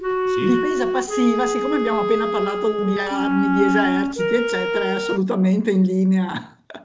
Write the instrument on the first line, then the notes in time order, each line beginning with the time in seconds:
clarinet
0.00 F#4
1.07 G#4
3.10 C#4
4.15 A#4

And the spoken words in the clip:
sì. Difesa passiva, siccome abbiamo appena parlato di armi, di eserciti, eccetera, è assolutamente in linea.